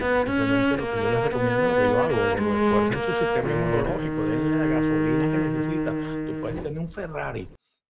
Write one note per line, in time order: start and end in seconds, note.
0.00 0.26 B3
0.26 0.78 C#4
0.78 1.31 A#3
1.31 2.10 B3
2.10 2.36 A#3
2.38 2.92 G#3
2.93 3.44 A#3
3.44 3.84 A#2
3.88 6.56 D#3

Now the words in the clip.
simplemente lo que yo les recomiendo, lo que yo hago, refuercen su sistema inmunológico, denle la gasolina que necesita. Tú puedes tener un Ferrari